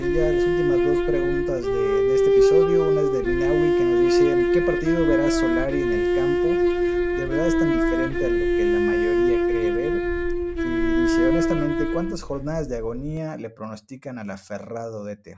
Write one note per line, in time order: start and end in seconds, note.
0.00 1.62 F4
1.62 3.24 G4
3.24 4.84 F4
4.84 5.65 E4
5.70 7.30 F4
7.30 8.11 E4
8.12 10.55 F4
10.55 12.17 E4